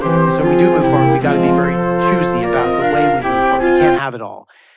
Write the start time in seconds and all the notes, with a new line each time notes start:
0.00 E3 C4 G4 C5
0.41 F3 F4 G#4
0.80 C3 E4 G4
0.99 A#3
1.19 F3 G#3 C4 F4
1.60 F4 A4 C5
2.40 A#3 A#4 D5
2.59 C4 D#5
2.80 D4 F5
3.20 C4 E4 G4 G5
3.59 F4 G#5
3.78 G5